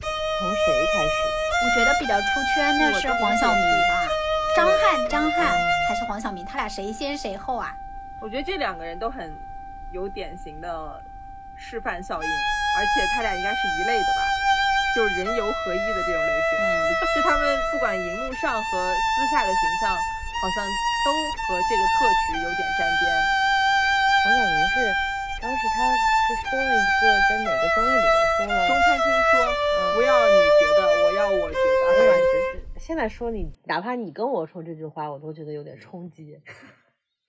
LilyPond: \new Staff \with { instrumentName = "violin" } { \time 4/4 \tempo 4 = 59 dis''4. f''8 g''4 f''4 | dis''4 f''4 g''2~ | g''1 | gis''4 g''2 e''4~ |
e''2 a''2 | ais''4 a''4 g''2~ | g''4 a''4 g''4 e''4 | f''8 e''8 d''2 c''4 | }